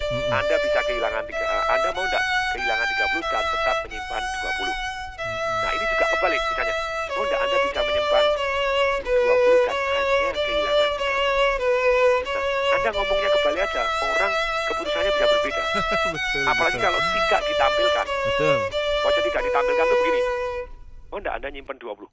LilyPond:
\new Staff \with { instrumentName = "violin" } { \time 4/4 \tempo 4 = 93 d''2 e''4 fis''4 | g''4 e''4 fis''2 | e''2. cis''4 | d''4 cis''4 b'4 cis''4 |
d''4 cis''4 b'4 cis''4 | d''4 e''2 d''4 | e''4 fis''4 e''4 d''4 | cis''4 d''4 b'2 | }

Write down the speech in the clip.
Mm-mm. Anda bisa kehilangan tiga, eh, Anda mau enggak kehilangan 30 dan tetap menyimpan 20. Mm-mm. Nah, ini juga kebalik misalnya. Mau enggak Anda bisa menyimpan 20 dan hanya kehilangan 30. Nah, Anda ngomongnya kebalik aja, orang keputusannya bisa berbeda. betul. Apalagi betul. kalau tidak ditampilkan. Betul. Maksudnya tidak ditampilkan tuh begini. Mau enggak Anda nyimpen 20?